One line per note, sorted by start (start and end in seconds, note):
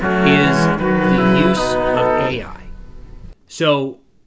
0.00 0.38 F#3
0.00 0.40 A3
0.00 0.80 C#4
0.00 0.77 F#4
0.40 0.76 E3
0.40 0.78 G#3
0.76 1.14 D#3
0.76 1.54 F#3
0.76 1.17 F#4
0.76 1.93 B4
1.16 1.54 C#3
1.16 1.56 E4
1.54 2.32 B2
1.54 2.31 B3
1.54 2.33 D#4
1.94 2.32 A4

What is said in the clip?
is the use of AI. So